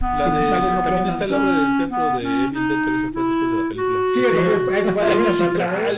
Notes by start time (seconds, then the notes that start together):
0.01 B3
1.28 C#4
1.89 B3
2.20 C#4
2.51 D#4
3.12 E4
3.74 F#4
4.99 F4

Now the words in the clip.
La de, no también está la obra de teatro de Evil Dead, pero esa fue después de la película. Sí, esa fue, esa fue la Esa musical.